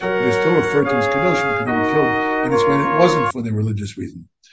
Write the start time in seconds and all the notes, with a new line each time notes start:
0.00 F#3 A#4 C#5 F#5
0.84 C#4 G#4 F5
1.66 D#4 F#4 A#4 D#5
2.48 A#3 F4 C#5